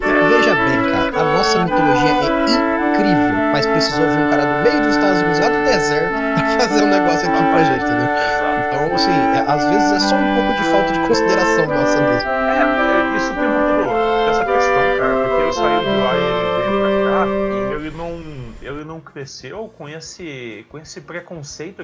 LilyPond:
<<
  \new Staff \with { instrumentName = "flute" } { \time 4/4 \tempo 4 = 108 d''4 e''4 fis''4 g''8 fis''8 | e''4 fis''4 e''4 fis''4~ | fis''2. e''4 | fis''4 g''4 fis''2 |
g''4 fis''4 g''2 | c''4 d''4 e''4 d''8 c''8 | d''4 f''2 e''4 | f''8 e''8 d''2. | }
  \new Staff \with { instrumentName = "oboe" } { \time 4/4 a'4. b'8 cis''4 b'4~ | b'8 a'2.~ a'8~ | a'1~ | a'1~ |
a'2 b'2 | a'4 g'2.~ | g'4 c''4 d''4 c''4~ | c''1 | }
  \new Staff \with { instrumentName = "clarinet" } { \time 4/4 fis'4 e'4 a'4 d'4 | e'4. d'4 cis'8 d'4~ | d'2. cis'4 | d'4 e'4 d'2 |
e'4 d'2 e'4~ | e'4 d'4 c'8 d'8 e'4 | d'4 a'4 g'2 | f'8 g'8 a'4 g'2 | }
  \new Staff \with { instrumentName = "bassoon" } { \time 4/4 d'4 cis'4 b8 a8 b4 | cis'4 d'4 a4 d4~ | d2. a4 | d'4 cis'4 d'2 |
cis'4 d'4 g4 e4 | a4 b4 c'2 | b4 a4 b4 c'8 b8 | a8 g8 f4 g2 | }
>>